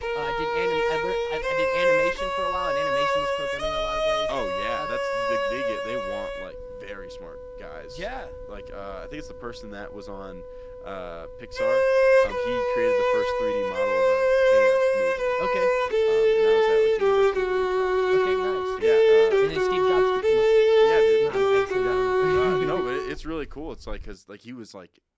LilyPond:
\new Staff \with { instrumentName = "violin" } { \time 4/4 \tempo 4 = 83 ais'2 c''4 cis''4~ | cis''4 dis''4 cis''2~ | cis''4 b'2.~ | b'1 |
c''4 b'2 c''4~ | c''4 b'4 a'4. g'8 | fis'2 a'8. g'16 fis'4 | a'4. g'8 fis'2 | }